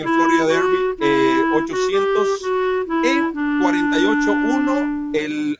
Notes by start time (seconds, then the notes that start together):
0.03 E4
0.46 F#4
0.98 E4
1.69 F#4
1.91 G4
2.40 F#4
2.86 E4
3.32 D4